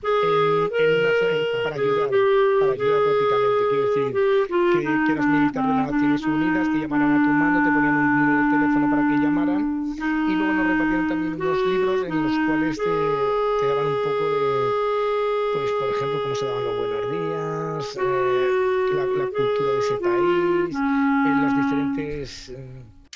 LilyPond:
\new Staff \with { instrumentName = "clarinet" } { \time 4/4 \tempo 4 = 87 gis'4 ais'4. gis'8 g'4 | gis'2 g'8 f'8 dis'8 d'8 | c'8 d'8 dis'4 d'2~ | d'2~ d'8 dis'4.~ |
dis'8 fis'4 dis'4 gis'4.~ | gis'1~ | gis'2 fis'2 | gis'4 f'4 cis'2 | }